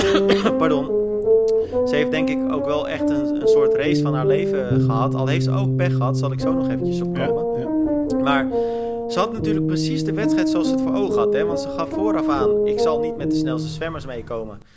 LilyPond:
\new Staff \with { instrumentName = "tuba" } { \time 4/4 \tempo 4 = 141 g4 c'4 gis4 a4 | b4 c'4 cis'4 d'4 | a4 d4 g4 c4~ | c2. c'4 |
f4 ais4 dis'8 d'8 c'4 | ais2 dis2 | dis'4 c'4 gis4 cis'4 | dis'4 gis4 ais4 dis4 | }